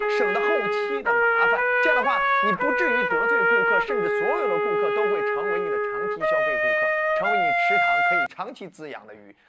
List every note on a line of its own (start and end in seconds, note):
0.00 1.03 G#4
1.05 1.56 A#4
1.56 2.03 B4
2.03 2.55 C#5
2.59 3.09 B4
3.09 3.87 A#4
3.88 6.20 G#4
6.20 7.23 D#5
7.23 8.26 F5